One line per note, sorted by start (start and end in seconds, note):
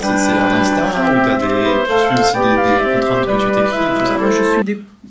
0.00 0.93 G3
0.00 0.94 D4
0.00 0.91 B4
0.00 0.93 G5
0.91 1.41 C4
0.91 1.63 C4
0.91 1.38 G4
0.91 1.86 E5
1.41 1.86 G4
1.41 2.33 C5
1.63 1.86 B3
1.86 2.32 A3
1.86 2.33 A4
1.86 2.33 F5
2.32 2.79 B3
2.32 3.73 G4
2.32 3.03 D5
2.32 2.57 G5
2.57 2.78 F5
2.78 3.26 C4
2.78 3.25 E5
3.05 3.26 C5
3.26 3.73 G3
3.26 4.19 B4
3.26 3.71 D5
3.71 4.19 G#3
3.71 4.62 E4
3.71 4.18 E5
4.19 4.62 A3
4.19 4.62 A4
4.19 4.62 C5